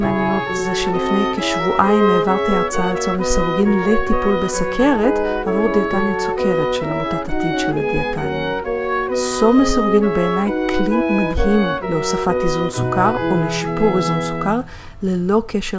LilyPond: <<
  \new Staff \with { instrumentName = "oboe" } { \time 4/4 \tempo 4 = 132 cis''2 dis''4 e''4 | dis''4 e''4 fis''8 e''8 dis''4 | cis''4 dis''4 cis''4 b'4 | cis''2 dis''4 e''4 |
fis''4 gis''4 fis''4 cis''4 | dis''2 e''4 fis''4 | gis''4 fis''4 e''4 dis''4 | b'2 e''2 | }
  \new Staff \with { instrumentName = "flute" } { \time 4/4 gis'4 a'2 gis'8 ais'8 | c''4 cis''2 b'4 | ais'8 cis''4 b'4 a'8 gis'8 fis'8 | e'4 a'4 b'4 ais'8 gis'8 |
fis'4 gis'4 ais'4 cis''4 | b'4 dis''4 cis''4 b'4~ | b'4 cis''4 ais'4 b'4 | fis'4 gis'2. | }
  \new Staff \with { instrumentName = "horn" } { \time 4/4 e'4 fis'2 e'8 fis'8 | gis'2 fis'2~ | fis'2~ fis'8. e'16 dis'4 | cis'4 fis'2 e'4 |
dis'8 cis'8 b4 cis'4 fis'4~ | fis'4 gis'2 fis'4 | e'8 dis'8 cis'4 fis'2 | dis'4 e'4 b2 | }
  \new Staff \with { instrumentName = "tuba" } { \time 4/4 cis4 fis4 c'4 cis'4 | gis4 cis'8 b8 ais4 b4 | fis8 ais8 b4 fis4 gis4 | a8 gis8 fis4 b4 cis'4 |
dis'4 gis4 fis4 ais4 | b4 c'4 cis'4 dis'4 | e'4 ais4 fis4 b4 | b,4 e2. | }
>>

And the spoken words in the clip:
מעניינות זה שלפני כשבועיים העברתי הרצאה על צום לסירוגין לטיפול בסכרת עבור דיאטניה סוכרת של עמותת עתיד של הדיאטנים. צום לסירוגין הוא בעיניי כלי מדהים להוספת איזון סוכר או לשיפור איזון סוכר ללא קשר